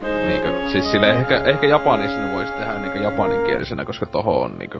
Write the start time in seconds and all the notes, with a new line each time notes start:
0.01 G#3 D#4 G#4 C5
0.21 F#3
0.40 F3 C#4 C#5
0.61 C#3
0.83 G#3 D#5
1.01 C4
1.22 C#3 C#4 F5
2.78 C#4
3.16 A#3 A#4